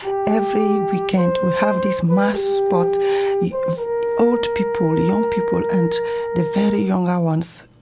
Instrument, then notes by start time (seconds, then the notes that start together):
horn
0.02 G4
1.16 C5
2.08 B4
2.33 G4
3.51 C5
3.77 A#4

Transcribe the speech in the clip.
Every weekend we have this mass sport. Old people, young people, and the very younger ones